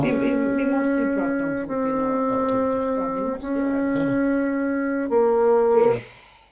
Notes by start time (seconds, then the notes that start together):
0.00 C#4
1.68 C4
3.41 C#4
5.10 A#3